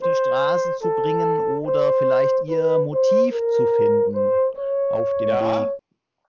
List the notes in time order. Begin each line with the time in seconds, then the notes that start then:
0.00 C5
0.81 A4
1.64 C5
2.48 B4
2.92 C5
3.31 A#4
4.13 C5
4.54 C#5